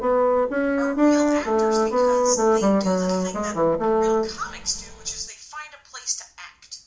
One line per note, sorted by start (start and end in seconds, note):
0.00 0.47 B3
0.50 0.96 C#4
0.96 1.43 D4
1.45 1.90 A3
1.90 2.36 B3
2.36 2.60 A3
2.60 2.83 G3
2.83 3.31 F#3
3.33 3.54 G#3
3.54 3.78 E3
3.78 4.25 A3